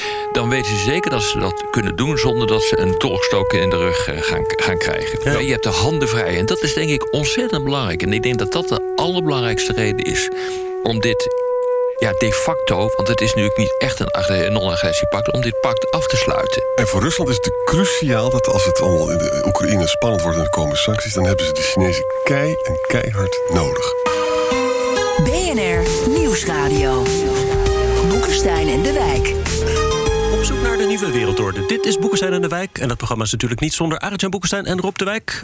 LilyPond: \new Staff \with { instrumentName = "horn" } { \time 4/4 \tempo 4 = 59 gis'2 a'4 b'4 | a'2.~ a'8. fis'16~ | fis'2~ fis'8. b'4 c''16~ | c''4.~ c''16 d''4. c''8.~ |
c''8. b'4 c''4 d''4~ d''16~ | d''8. c''2 b'4~ b'16~ | b'4 a'4 g'2~ | g'4 a'4 g'8 fis'8 g'4 | }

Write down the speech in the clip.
dan weten ze zeker dat ze dat kunnen doen zonder dat ze een dolkstoken in de rug eh, gaan, gaan krijgen. Je hebt de handen vrij. En dat is denk ik ontzettend belangrijk. En ik denk dat dat de allerbelangrijkste reden is om dit ja, de facto, want het is natuurlijk niet echt een non-agressiepact, om dit pact af te sluiten. En voor Rusland is het cruciaal dat als het allemaal in de Oekraïne spannend wordt en er komen sancties, dan hebben ze de Chinezen kei en keihard nodig. BNR Nieuwsradio. Boekenstein en de Wijk. Op zoek naar de nieuwe wereldorde. Dit is Boekenstein en de Wijk. En dat programma is natuurlijk niet zonder Arjan Boekenstein en Rob de Wijk.